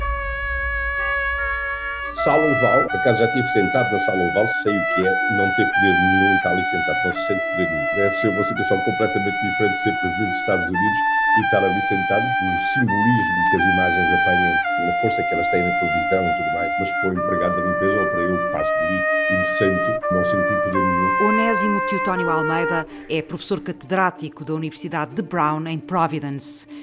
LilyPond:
\new Staff \with { instrumentName = "trumpet" } { \time 4/4 \tempo 4 = 84 cis''2. e''4 | fis''2~ fis''8 e''8 fis''4 | g''4 fis''4 e''2 | fis''2. a''4 |
g''2 a''4 g''4~ | g''8 f''2.~ f''8 | d''2 dis''2 | d''4 c''2 ais'4 | }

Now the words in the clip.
Sala oval, por acaso já estive sentado na sala oval, sei o que é não ter poder nenhum e estar ali sentado, não se sente poder nenhum. Deve ser uma situação completamente diferente de ser presidente dos Estados Unidos e estar ali sentado. O simbolismo que as imagens apanham, na força que elas têm na televisão e tudo mais, mas para o empregado da limpeza ou para eu que passo ali e me sento, não senti poder nenhum. Onésimo Teotónio Almeida é professor catedrático da Universidade de Brown, em Providence.